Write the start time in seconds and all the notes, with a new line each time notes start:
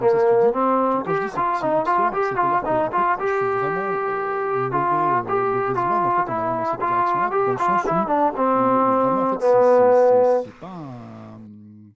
0.00 A#3
0.52 C4
1.05 G4
1.36 F4
1.61 D#4
1.86 F4
2.12 G4
2.36 F4
2.65 D#4
2.92 F4
3.18 G4
4.71 F4
5.28 G4
5.75 F4
6.27 E4
6.80 F4
7.30 G4
7.58 F4
7.86 E4
8.07 D4
8.36 C4
9.40 B3